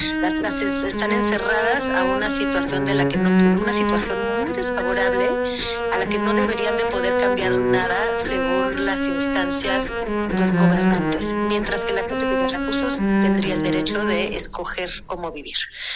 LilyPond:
\new Staff \with { instrumentName = "cello" } { \time 4/4 \tempo 4 = 134 dis'4 cis'4 gis4 ais4 | c'4 cis'4 cis4 fis4 | gis4 ais4 b2~ | b8 ais4 gis4 ais4 b8~ |
b8 b,4 ais4 c'4 cis'8~ | cis'4. c'8 ais8 gis8 fis8 f8 | fis8 dis8 gis4 ais4 c'4 | cis'4 g4 dis4 gis4 | }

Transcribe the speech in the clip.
las, las están encerradas a una situación de la que no, una situación muy desfavorable, a la que no deberían de poder cambiar nada según las instancias pues gobernantes, mientras que la gente que tiene recursos tendría el derecho de escoger cómo vivir,